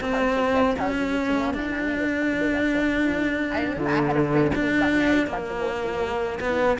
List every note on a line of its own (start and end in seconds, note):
0.00 0.75 C4
0.79 1.53 C#4
1.53 3.76 D4
3.76 4.51 D3
4.55 5.26 D4
5.26 6.39 A#3
6.40 6.77 B3